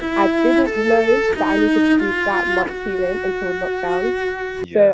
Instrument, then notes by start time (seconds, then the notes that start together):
cello
0.00 E4
0.65 A4
1.35 D#4
1.99 F4
2.68 F#4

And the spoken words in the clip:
I didn't know that I needed to do that much healing until lockdown. Yeah.